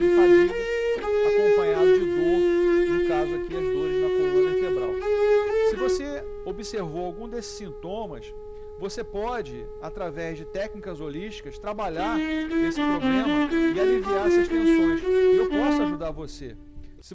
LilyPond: \new Staff \with { instrumentName = "viola" } { \time 4/4 \tempo 4 = 120 f'4 ais'4 gis'4. fis'8 | f'2. fis'4~ | fis'2 gis'4 a'8 fis'8 | gis'1~ |
gis'1~ | gis'1 | dis'4 e'8 d'8 c'8 d'8 e'8 fis'8 | g'8 f'8 e'4 fis'4 d'4 | }